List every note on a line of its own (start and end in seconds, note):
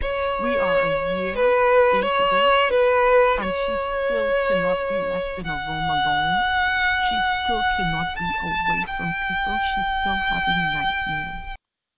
0.01 1.35 C#5
1.35 2.02 B4
2.02 2.70 C#5
2.70 3.38 B4
3.41 5.43 C#5
5.43 8.16 F#5
8.16 8.84 A5
8.86 11.56 G5